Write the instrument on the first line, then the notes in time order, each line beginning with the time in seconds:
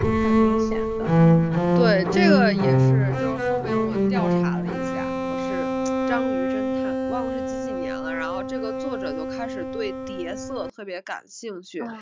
double bass
0.02 A3
1.06 E3
1.55 F3
2.11 G3
2.60 C3
3.13 C4
3.37 B3
3.66 A3
3.92 G3
4.16 F3
4.71 C4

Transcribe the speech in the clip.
很明显的。嗯，对，这个也是，就是后面我调查了一下，我是章鱼侦探，忘了是几几年了，然后这个作者就开始对叠色特别感兴趣。